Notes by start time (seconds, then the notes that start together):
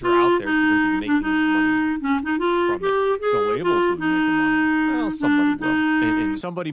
0.02 F4
0.43 D#4
1.04 D4
1.21 D#4
2.00 C#4
2.22 D#4
2.38 F4
2.80 G4
3.19 G#4
3.61 F4
3.97 D#4
5.18 D4
5.58 D#4